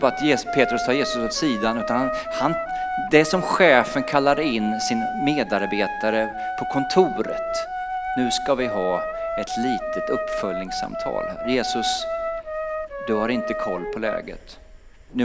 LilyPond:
\new Staff \with { instrumentName = "flute" } { \time 4/4 \tempo 4 = 135 fis''4 f''4 dis''4 cis''4 | dis''4 e''4 fis''4 dis''4~ | dis''2~ dis''16 fis''4.~ fis''16~ | fis''16 gis''2 fis''4.~ fis''16~ |
fis''16 e''4 fis''2 dis''8.~ | dis''8 e''8. fis''8. dis''4. e''8 | fis''8 e''8 dis''8 e''8 fis''4 e''4 | dis''4 cis''4 dis''4 gis'8 dis''8 | }